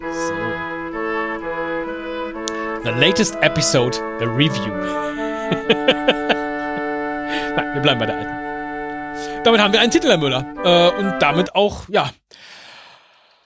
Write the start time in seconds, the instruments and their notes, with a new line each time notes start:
0.00 bassoon E3, clarinet E4, oboe G#4, flute B4
0.91 bassoon A3, oboe A4, flute C#5
1.40 bassoon E3, oboe G#4, flute B4
1.85 bassoon G#3, oboe B4
2.33 bassoon A3, oboe A4, flute C#5
2.80 bassoon E3, oboe G#4, flute B4
3.27 bassoon G#3, oboe B4, flute E5
3.75 bassoon A3, oboe A4, flute C#5
4.46 bassoon G3
4.67 bassoon F#3, clarinet D4, flute D5
4.93 bassoon D3
5.15 bassoon A3, flute E5
5.39 clarinet C#4
5.61 bassoon D3, clarinet D4, flute F#5
10.55 bassoon B3, oboe G4, flute D5
11.01 bassoon C4, clarinet C4, flute E5
11.23 bassoon B3, clarinet D4, flute D5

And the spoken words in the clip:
So. The latest episode, a review. Nein, wir bleiben bei der alten. Damit haben wir einen Titel, Herr Müller. Äh, und damit auch, ja,